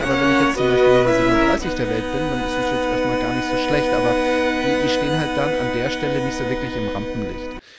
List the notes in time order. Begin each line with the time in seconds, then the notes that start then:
0.00 A#3 C#4 C#5 F#5
0.54 B3 F#4 B4 D#5
1.06 C#4 E4 E5
1.31 A#4
1.59 B3 D#4 B4 F#5